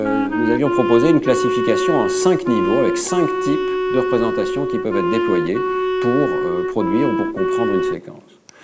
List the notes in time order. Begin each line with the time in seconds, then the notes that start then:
0.00 C#4
0.28 D#4
0.62 F4
1.22 F#4
2.42 F4
3.05 F#4
4.88 F4
5.51 F#4
6.75 E4
7.33 F#4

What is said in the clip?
nous avions proposé une classification en cinq niveaux avec cinq types de représentations qui peuvent être déployées pour euh, produire ou pour comprendre une séquence.